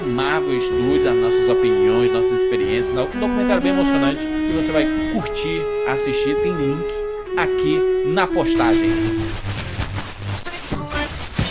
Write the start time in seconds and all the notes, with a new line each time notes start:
0.00 F#4
3.13 B3
3.61 C#4
4.14 D#4
5.19 G#4
7.26 F#4
8.29 E4